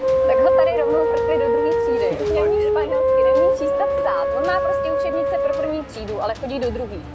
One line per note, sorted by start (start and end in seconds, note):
0.00 0.71 C5
0.71 2.14 A#4
2.16 2.87 G#4
2.88 3.57 C5
3.57 5.70 C#5